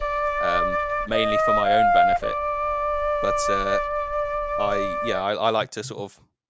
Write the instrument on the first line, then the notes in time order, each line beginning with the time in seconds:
flute
0.00 D5
1.10 D#5
1.63 F5
2.21 D5